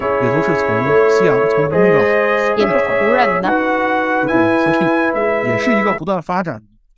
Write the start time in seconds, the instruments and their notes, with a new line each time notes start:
0.00 tuba C#4, trombone E4, horn G#4, trumpet C#5
0.85 tuba A3, horn C#5
1.71 tuba G#3, trombone G#4, horn C5, trumpet D#5
2.58 tuba C#4, horn C#5, trumpet E5
3.43 tuba D#4, trombone F#4, horn B4, trumpet F#5
4.27 trombone E4, tuba E4, trumpet G#5
5.14 tuba G#3, trumpet E5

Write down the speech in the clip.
也都是从西洋从从那个也是胡人的，对，所以也是一个不断发展，